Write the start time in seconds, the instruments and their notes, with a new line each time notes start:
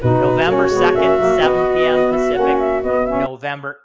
0.00 tuba B2, saxophone D#4, viola F#4, flute B4
0.46 tuba A#3, saxophone C#4, flute C#5
0.69 tuba G#3, saxophone B3
0.94 tuba A#3, saxophone C#4, flute E5
1.18 tuba F#3, saxophone A#3
1.40 saxophone B3, tuba B3, flute D#5
2.11 flute E5
2.34 tuba A#3, saxophone C#4, flute F#5
2.59 flute E5
2.83 tuba B3, saxophone B3, flute D#5
3.05 saxophone C#4, flute E5